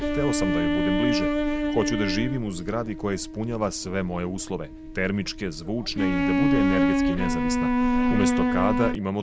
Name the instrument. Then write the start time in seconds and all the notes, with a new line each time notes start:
viola
0.00 D4
2.38 D#4
5.97 C#4
7.18 B3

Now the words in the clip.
hteo sam da joj budem bliže. Hoću da živim u zgradi koja ispunjava sve moje uslove, termičke, zvučne i da bude energetski nezavisna. Umesto kada imamo